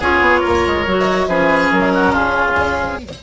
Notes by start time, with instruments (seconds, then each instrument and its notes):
0.00 bassoon C#4, clarinet F4, oboe G#4, flute C#5
0.20 bassoon B3
0.40 bassoon A#3, oboe A#4
0.66 bassoon G#3
0.86 bassoon F#3, clarinet F#4
1.27 bassoon F3, clarinet C#4, oboe G#4, flute B4
1.71 bassoon F#3, flute A#4
1.94 oboe F#4
2.12 bassoon C#3, oboe F4, flute G#4